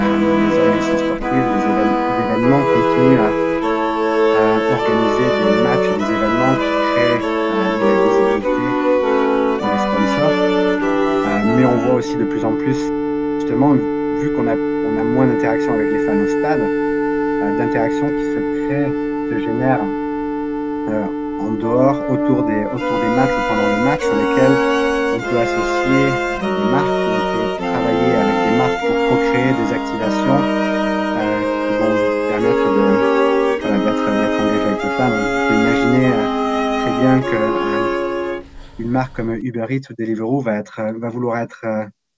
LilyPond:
<<
  \new Staff \with { instrumentName = "violin" } { \time 4/4 \tempo 4 = 50 e'4 b'2 cis''4 | d''4 e''8 d''8 cis''4 b'4 | d''4 e''4 fis''2~ | fis''1~ |
fis''2. f''4 | fis''4 f''4 dis''4 f''4~ | f''4 dis''4 c''4 cis''4 | dis''4 f''4 dis''4 cis''4 | }
  \new Staff \with { instrumentName = "violin" } { \time 4/4 b4 e'4 gis'4 a'4~ | a'4 b'4 a'8 g'8 fis'4 | b'8 a'8 g'8 a'2~ a'8~ | a'1~ |
a'2. b'4 | cis''4 c''4 ais'4 a'4 | ais'2~ ais'8 gis'4 g'8 | gis'1 | }
  \new Staff \with { instrumentName = "clarinet" } { \time 4/4 gis4 b4 e'2 | fis'4 e'2 d'8 cis'8 | b16 cis'16 d'4 cis'8 d'2~ | d'1~ |
d'1 | cis'4 f'4 fis'4 c'4 | cis'4 dis'2 cis'4 | dis'4 cis'4 c'4 f'4 | }
  \new Staff \with { instrumentName = "bassoon" } { \time 4/4 e4 gis4 e4 a4 | gis8 fis8 gis4 a8 ais8 b8 a8 | g8 fis8 e8 a8 d2~ | d1~ |
d2 d'4 b4 | ais4 gis4 fis4 f4 | ais8 gis8 g4 gis4 ais4 | c'4 cis'4 gis4 cis4 | }
>>